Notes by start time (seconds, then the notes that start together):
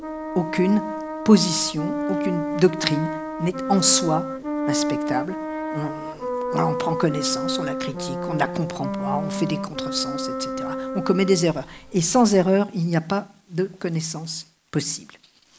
0.00 D#4
1.75 D4
2.64 D#4
3.51 C4
4.42 D4
5.27 D#4
6.18 B3
7.06 C4
7.93 F3
8.80 G3
9.72 C4